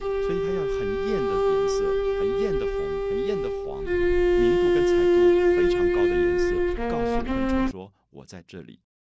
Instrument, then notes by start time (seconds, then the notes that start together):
viola
0.00 G4
3.85 F4
6.77 A#3
7.26 C4